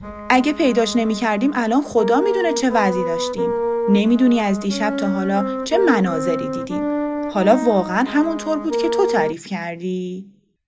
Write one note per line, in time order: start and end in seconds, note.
0.02 1.95 G#3
1.95 2.62 A#3
2.68 3.35 B3
3.35 4.01 A#3
4.01 4.67 G#3
4.67 5.33 C#4
5.33 5.67 C4
5.70 6.02 A#3
6.02 6.68 C4
6.68 7.34 D4
7.34 8.01 D#4
8.03 8.68 G#3
8.68 9.33 A#3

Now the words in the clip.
اگه پیداش نمی‌کردیم الان خدا می‌دونه چه وضعی داشتیم نمی‌دونی از دیشب تا حالا چه مناظری دیدیم حالا واقعا همونطور بود که تو تعریف کردی